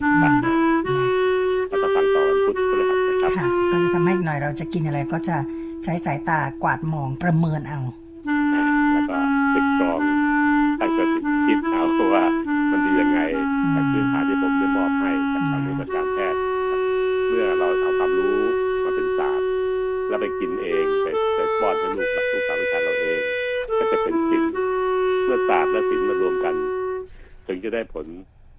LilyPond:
\new Staff \with { instrumentName = "clarinet" } { \time 4/4 \tempo 4 = 71 d'8 e'8 fis'4 g'4 fis'4 | f'4 e'2.~ | e'4.~ e'16 d'4 cis'4 d'16~ | d'8. e'8 d'8 e'4 d'4 cis'16~ |
cis'2~ cis'8. fis'4~ fis'16~ | fis'1~ | fis'8 g'8 a'4 b'2 | a'8 e'8 fis'2. | }